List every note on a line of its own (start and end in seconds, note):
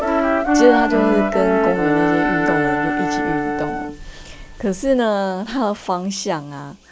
0.00 0.44 C#4
0.00 0.44 E4
0.00 0.22 A4
0.00 0.44 E5
0.22 0.44 G4
0.44 1.31 D4
0.44 0.88 D4
0.44 0.88 F#4
0.44 0.88 F#5
0.88 1.32 G3
0.88 1.31 B4
0.88 1.74 E5
1.31 1.74 A3
1.31 1.77 C#4
1.31 3.94 A4
1.74 3.93 D3
1.74 3.97 D4
1.74 3.93 F#5